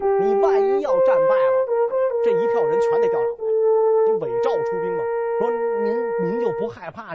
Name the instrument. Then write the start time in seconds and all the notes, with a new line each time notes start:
horn
0.00 G4
0.85 C5
1.67 A#4
1.90 C5
2.10 A#4
3.38 A4
4.21 A#4